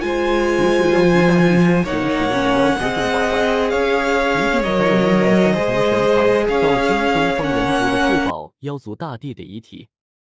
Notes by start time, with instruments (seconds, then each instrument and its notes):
0.00 cello G#3, viola F4, violin C5 G#5
0.95 cello F3
1.83 cello A#3, viola D#4, violin C#5 F#5
2.32 viola C#4
2.79 cello C4, viola G#4, violin D#5
3.69 cello C#4, violin C#5 F5
4.62 cello F#3, viola A#4, violin D#5
5.52 cello G#3, viola G#4, violin C5
6.48 cello C#4, violin C#5 F5
7.37 cello A#3, viola C#4
7.43 violin F#5